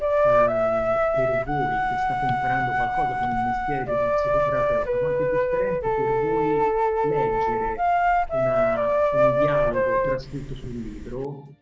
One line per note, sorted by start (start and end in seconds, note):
0.00 0.47 D5
0.47 1.45 E5
1.46 3.86 F#5
3.86 4.84 D5
4.85 5.82 B4
5.82 7.76 A4
7.76 8.25 F5
8.29 8.76 E5
8.76 9.73 D5
9.73 10.22 C5